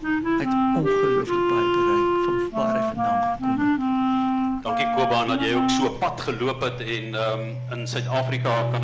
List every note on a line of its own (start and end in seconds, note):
0.00 0.21 D#4
0.22 0.41 E4
0.41 0.82 C4
0.82 1.24 G4
1.26 2.50 F4
2.50 2.93 A3
2.95 3.37 A#3
3.38 3.56 C4
3.56 3.77 D4
3.77 4.61 C4
4.64 5.27 A#3
5.27 5.36 C4
5.36 5.46 C#4
5.48 5.91 C4